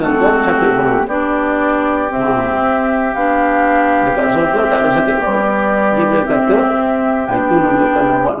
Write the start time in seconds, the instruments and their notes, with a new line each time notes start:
0.00 bassoon A3, clarinet C4, oboe F#4, flute A4
0.56 flute G4
1.07 bassoon B3, clarinet D4, oboe G4, flute D5
2.09 clarinet C4, bassoon C4, flute E5
3.14 bassoon B3, clarinet D4, flute F5
4.16 clarinet C4, bassoon C4, flute E5
5.21 clarinet G3, bassoon B3, flute D5
6.23 clarinet C4, bassoon C4, flute E5
7.26 bassoon B3, clarinet D4, flute G5